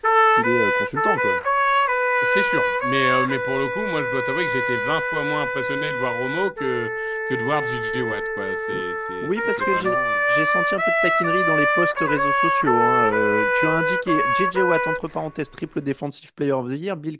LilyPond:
\new Staff \with { instrumentName = "trumpet" } { \time 4/4 \tempo 4 = 128 a'4 b'4 a'8 b'8 cis''4 | b'2 cis''4 b'4~ | b'1~ | b'2 a'2~ |
a'1 | ais'8 c''8 d''2 e''4 | d''4. cis''16 b'16 cis''4 a'4 | b'2 cis''4 b'4 | }